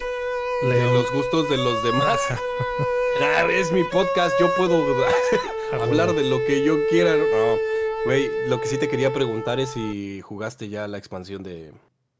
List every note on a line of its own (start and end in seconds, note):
0.00 1.55 B4
1.55 2.33 C#5
2.35 3.90 B4
3.90 4.66 C#5
4.66 5.44 B4
5.46 9.93 A4